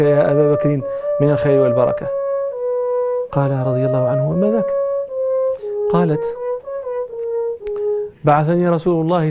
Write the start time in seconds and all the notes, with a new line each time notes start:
0.00 D5
0.78 C#5
1.00 D5
2.01 C#5
2.51 B4
3.29 C#5
3.56 D#5
4.31 C#5
5.07 C5
5.59 G#4
6.09 A#4
6.34 B4
6.63 C#5
6.83 B4
7.08 A#4
7.60 G#4